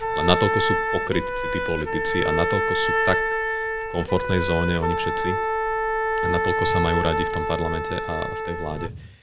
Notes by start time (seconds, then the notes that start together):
0.00 A4
1.11 B4
1.85 A4
4.07 B4
4.81 A4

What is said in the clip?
Ale natoľko sú pokrytci tí politici a natoľko sú tak v komfortnej zóne oni všetci a natoľko sa majú radi v tom parlamente a v tej vláde